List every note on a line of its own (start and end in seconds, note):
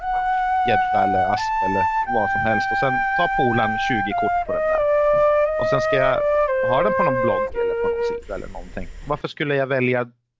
0.00 1.36 F#5
1.36 2.04 A5
2.05 4.10 G5
4.10 4.44 F5
4.46 4.78 D#5
4.78 5.45 D5
5.45 6.13 D#5
6.14 6.47 D5
6.47 7.49 C5
7.53 8.21 A#4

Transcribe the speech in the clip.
gädda eller asp eller vad som helst och sen tar polaren 20 kort på den där. Och sen ska jag ha den på någon blogg eller på någon sida eller någonting. Varför skulle jag välja